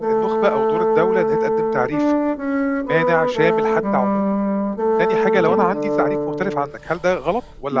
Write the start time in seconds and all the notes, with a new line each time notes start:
0.00 A3
1.90 D4
2.37 C#4
2.85 B3
3.33 A3
3.81 G3
4.76 A3
5.71 D3